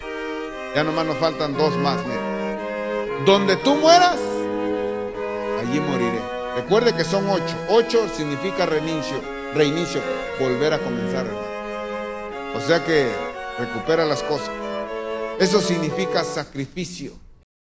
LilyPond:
<<
  \new Staff \with { instrumentName = "violin" } { \time 4/4 \tempo 4 = 117 dis''2. cis''4~ | cis''4 c''4 ais'2 | gis'2 b'4 cis''4 | dis''4 gis''2.~ |
gis''2 f''2~ | f''4 dis''2. | f''2 fis''4 d''4 | e''8 d''8 cis''4 d''4 b'4 | }
  \new Staff \with { instrumentName = "violin" } { \time 4/4 ais'4 c''2 gis'4 | ais'4 gis'2 g'4 | dis'2 gis'4 ais'4 | b'1 |
cis''4 dis''4 cis''2~ | cis''2 c''2 | cis''2. b'4~ | b'4 a'2. | }
  \new Staff \with { instrumentName = "trombone" } { \time 4/4 g'2. f'4 | dis'2 f'4 dis'8 cis'8 | b2 dis'4 fis'4~ | fis'4 e'2.~ |
e'4 dis'4 gis'2 | ais'2 gis'2~ | gis'2 fis'2 | e'2 d'8 e'8 fis'4 | }
  \new Staff \with { instrumentName = "cello" } { \time 4/4 dis'4 c'2 f4 | g4 gis4 cis4 dis4 | gis,2 gis4 fis4 | b4 e2 e'4 |
cis'4 c'4 cis'4. c'8 | ais8 gis8 fis4 gis2 | cis'4 b4 ais4 b8 a8 | gis4 a4 fis4 d4 | }
>>